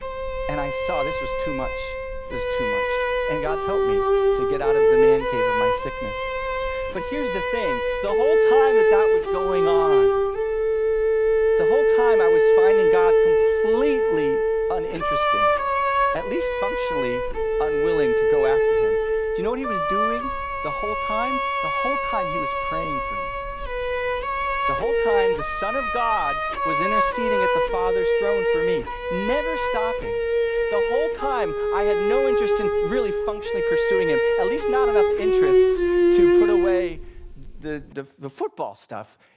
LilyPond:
\new Staff \with { instrumentName = "viola" } { \time 4/4 \tempo 4 = 52 c''2 b'4 g'4 | a'8 b'8 c''4 b'4 a'4 | g'4 a'2.~ | a'4 d''8 cis''8 b'4 a'4~ |
a'4 d''8 cis''2~ cis''8~ | cis''8 b'8 cis''8 ais'8 dis''4 cis''8 b'8 | ais'4 b'4 ais'4 gis'4~ | gis'4 ais'4 gis'8 fis'8 f'4 | }